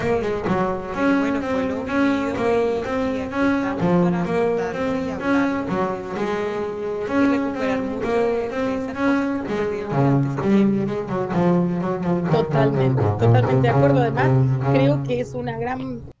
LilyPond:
\new Staff \with { instrumentName = "double bass" } { \time 4/4 \tempo 4 = 127 ais8 gis8 fis4 cis'4 c'4 | cis'4 ais4 c'4 cis'4 | f4 ais4 c'4 cis'4 | fis4 gis2 cis'4 |
c'4 ais4 c'4 cis'4 | gis4 cis4 g4 gis8 fis8 | f4 fis8 f8 dis8 cis8 c8 gis,8 | ais,8 c8 cis4 c4 cis4 | }